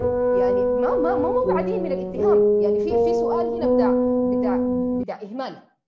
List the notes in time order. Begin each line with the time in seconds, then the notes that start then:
0.00 B3
1.43 F#3
2.17 G#3
2.89 A#3
3.61 B3